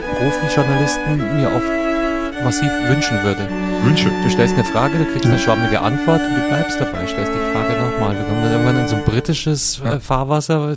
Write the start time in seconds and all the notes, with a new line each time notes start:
0.00 B3 B4 G#5
0.06 D4
1.18 C#4 E4 A4 E5
2.31 D4 F#5
3.48 F#3 A5
4.63 C#4 E4
5.22 G5
5.78 D4 F#5
6.93 A3 C#4 E5
8.11 D3 D4 F#5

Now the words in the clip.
Profi-Journalisten mir oft massiv wünschen würde. Wünsche. Du stellst eine Frage, du kriegst Ja. eine schwammige Antwort und du bleibst dabei, stellst die Frage nochmal. Wir kommen dann irgendwann in so ein britisches äh, Fahrwasser,